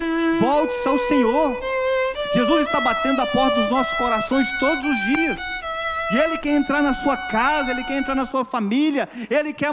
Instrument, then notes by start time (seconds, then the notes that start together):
violin
0.00 E4
0.54 B4
1.60 C5
2.14 D5
2.66 E5
3.19 D5
3.75 E5
4.31 F#5
4.82 G5
5.37 F#5
5.62 E5
6.46 F#5